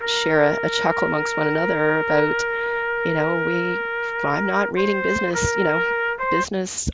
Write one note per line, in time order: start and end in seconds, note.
0.00 4.76 A#4
4.76 5.32 C5
5.34 6.18 A#4
6.18 6.45 C5